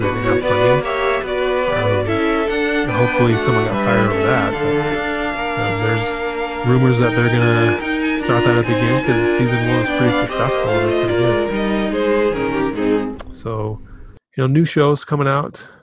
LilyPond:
<<
  \new Staff \with { instrumentName = "violin" } { \time 4/4 \tempo 4 = 146 b'8 cis''8 d''4 e''4 d''4~ | d''4 e''4 fis''4 g''4 | fis''4 e''2 f''4~ | f''1~ |
f''4 g''4 gis''4 g''8 gis''8 | ais''4 gis''2 g''4~ | g''8 f''8 dis''4 f''8 dis''8 d''4 | dis''4 c''4 ais'4 gis'4 | }
  \new Staff \with { instrumentName = "violin" } { \time 4/4 fis'4 b'4 cis''4 b'4~ | b'4 a'2 b'4 | fis'4 b'4 a'2~ | a'4 ais'2.~ |
ais'1~ | ais'4 c''4 ais'4. c''8 | d''4 c''2 ais'4~ | ais'4 gis'4. g'8 dis'4 | }
  \new Staff \with { instrumentName = "viola" } { \time 4/4 d'8 e'8 fis'4 g'4 fis'4 | g'8 fis'8 e'4 d'2~ | d'2 cis'4 d'4~ | d'1~ |
d'4 dis'4 f'4 dis'4 | f'4 dis'4 f'4 dis'4 | d'4 g'4 f'2 | dis'2 cis'4 c'4 | }
  \new Staff \with { instrumentName = "cello" } { \time 4/4 b,4 b4 ais4 b4~ | b4 cis'4 d'4 b4 | a4 g4 a4 d4 | d'4 ais2.~ |
ais4 dis'4 d'4 dis'4 | d'4 c'4 d'4 dis'4 | b4 c'8 ais8 a4 ais8 gis8 | g4 gis4 dis4 gis,4 | }
>>